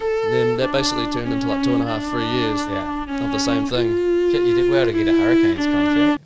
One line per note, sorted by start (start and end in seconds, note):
0.00 0.60 A4
0.60 1.22 D4
1.24 1.86 C#4
1.86 3.07 D4
3.07 3.69 C#4
3.75 4.93 F4
4.93 5.55 E4
5.57 6.17 D4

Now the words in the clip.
and then that basically turned into like two and a half, three years Yeah. of the same thing. Shit, you did well to get a Hurricanes contract.